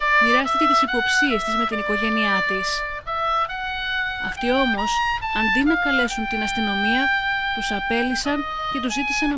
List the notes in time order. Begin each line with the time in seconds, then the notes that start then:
0.00 D5
0.44 E5
0.87 F#5
1.29 E5
1.71 D5
3.06 E5
3.48 F#5
4.36 G5
4.77 A#5
5.21 A5
5.66 F5
6.09 G5
8.25 D#5
8.89 G#5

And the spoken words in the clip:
μοιράστηκε τις υποψίες της με την οικογένειά της. Αυτοί όμως, αντί να καλέσουν την αστυνομία, τους απέλησαν και τους ζήτησαν να